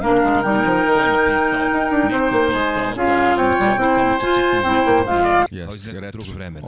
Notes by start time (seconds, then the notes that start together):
0.00 A#3 D4 A#4 F5
0.23 G#3
0.42 G3 D#4 G5
0.64 F3
0.85 D#3
1.72 D#4
1.90 D4
2.11 C4 C5
2.31 A#3
2.52 G#3 G#5
2.94 C#4 F4 G#4 F5
3.36 C4 C#5 G5
3.59 G3
3.76 C4 E4 C5
4.18 F4 G#5
4.62 C4 E4 G5
4.85 A#3
5.05 G#3 F4 F5
5.23 D5